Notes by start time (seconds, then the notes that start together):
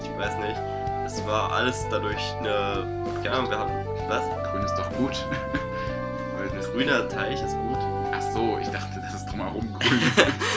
0.00 A4
0.54 G4
1.11 A4
2.45 G4
2.70 F4
3.29 G4
3.85 A4
4.35 D5
4.92 C5
6.57 B4
7.10 G4